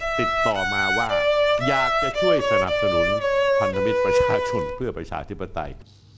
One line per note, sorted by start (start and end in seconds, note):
0.00 0.54 E5
0.55 1.08 F#5
1.09 1.60 D5
1.60 2.13 E5
2.14 2.40 D5
2.40 2.66 C#5
2.67 3.20 D5
3.20 3.73 C#5
3.73 4.80 B4